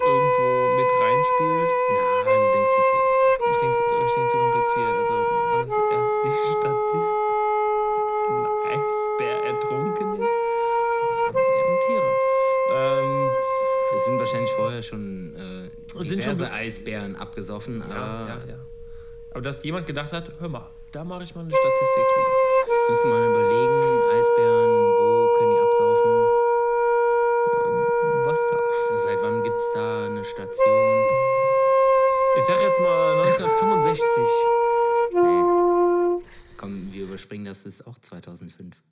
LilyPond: \new Staff \with { instrumentName = "saxophone" } { \time 4/4 \tempo 4 = 53 b'2 c''4 ais'4~ | ais'4 gis'2.~ | gis'4 ais'4 c''2~ | c''4 ais'2.~ |
ais'2. c''4 | ais'1~ | ais'2. c''4~ | c''4. a'8 ais'4 f'4 | }